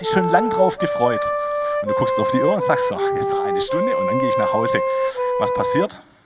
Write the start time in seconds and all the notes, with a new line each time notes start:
0.00 A4
0.77 D5
1.84 C5
2.56 B4
2.92 G4
3.67 C5
5.14 B4